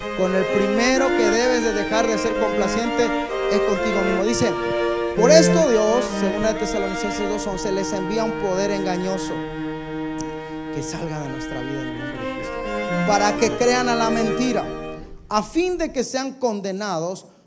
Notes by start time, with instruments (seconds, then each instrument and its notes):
0.00 cello G#3, viola G#4, violin C5 D#5
0.25 cello A#3
0.48 cello C4
0.93 cello D4, viola F4, violin A#4 F5
1.39 cello D#4, viola D#4, violin G5
1.63 cello D4
1.88 cello C4, violin C5
2.13 cello A#3
2.34 cello G#3, violin F5
2.81 cello A#3, viola D4, violin A#4
3.28 viola G4, violin C5 D#5
3.75 cello A3, viola F4, violin F5
4.21 cello A#3, violin A#4 D5
5.15 cello F3, violin A4 C5
5.61 cello A#3, violin A#4 D5
5.87 cello G#3
6.09 cello G3, viola D#4, violin D#5
6.35 cello G#3
6.55 cello A#3, violin F5
7.00 viola D4
7.49 cello D#3, viola D#4, violin G5
11.24 cello D#4
11.97 cello D4
12.15 cello C4, violin C5
12.43 cello A#3
12.64 cello G#3, violin F5
12.89 cello F3, viola D4
13.03 viola C4
13.11 cello A#3, viola D4
13.34 cello A#2, violin A#4 D#5
13.48 violin G#4
13.60 cello D#3, viola A#3, violin G4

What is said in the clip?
Con el primero que debes de dejar de ser complaciente es contigo mismo. Dice, por esto Dios, según de Tesalonicenses 2.11, les envía un poder engañoso que salga de nuestra vida en el nombre de Cristo. Para que crean a la mentira, a fin de que sean condenados